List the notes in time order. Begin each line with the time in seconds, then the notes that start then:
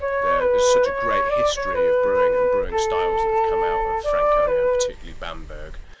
0.00 C#5
0.40 B4
0.84 C#5
1.30 D5
1.55 C#5
1.74 B4
2.70 A4
4.03 D5
4.47 B4